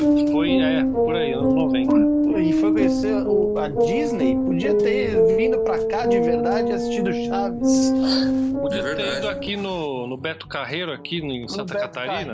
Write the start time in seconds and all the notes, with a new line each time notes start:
0.00 D4
0.47 C4
0.93 A#3
1.40 C4
1.86 D4
2.31 D#4
2.78 C4
3.23 G#3
3.75 A#3
4.19 C4
4.62 G#3
5.13 A3
6.02 A#3
7.60 C4
8.53 C#4